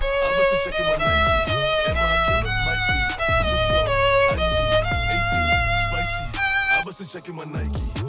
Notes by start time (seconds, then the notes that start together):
0.01 C#5
0.71 D#5
0.99 E5
1.45 D#5
1.94 E5
2.44 F#5
3.18 E5
3.43 D#5
3.87 C#5
4.37 D#5
4.84 F5
6.35 G5